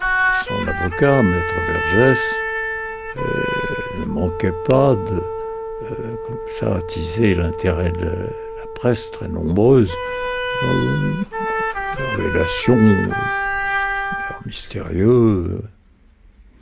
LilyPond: \new Staff \with { instrumentName = "oboe" } { \time 4/4 \tempo 4 = 133 fis'4 b'8 g'8 a'2~ | a'2. b'4~ | b'4 a'2.~ | a'1~ |
a'1~ | a'2 b'2~ | b'4 a'4 g'8 c''8 b'4 | a'4 g'2. | }